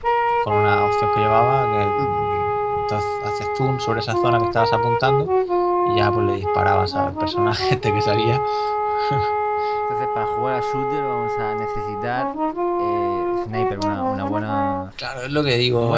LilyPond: \new Staff \with { instrumentName = "saxophone" } { \time 4/4 \tempo 4 = 129 ais'4 gis'2.~ | gis'1~ | gis'8. f'4 ais'4 gis'8 fis'8 f'16~ | f'4.~ f'16 gis'4 cis'8 dis'8 f'16~ |
f'16 fis'8 gis'2.~ gis'16~ | gis'1~ | gis'2 cis'8 dis'8 f'4~ | f'4 fis'8 dis'8 c'8 cis'16 dis'16 cis'4 | }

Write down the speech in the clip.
con una opción que llevaba, que entonces hacías zoom sobre esa zona que estabas apuntando y ya pues le disparabas al personaje este que salía. Entonces para jugar a shooter vamos a necesitar eh, sniper, una, una, buena... Claro, es lo que digo.